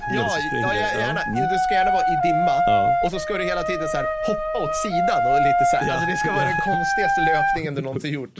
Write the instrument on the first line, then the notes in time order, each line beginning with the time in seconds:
flute
0.00 G#5
1.33 F#5
2.20 F5
3.12 D#5
4.90 F5
5.79 G#5
6.68 G5